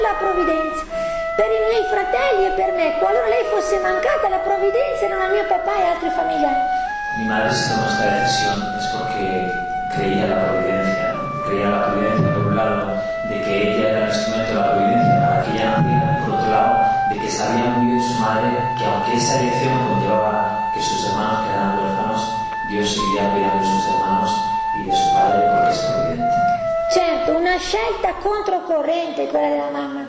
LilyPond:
\new Staff \with { instrumentName = "flute" } { \time 4/4 \tempo 4 = 70 dis''4 e''4 fis''4 e''4 | dis''4 e''2 fis''4 | gis''4 g''4 fis''2 | e''4 d''2 e''4~ |
e''4 f''4 gis''4 g''4 | a''1~ | a''2~ a''8. c'''16 a''4~ | a''4 g''8 f''8 e''8 f''8 e''4 | }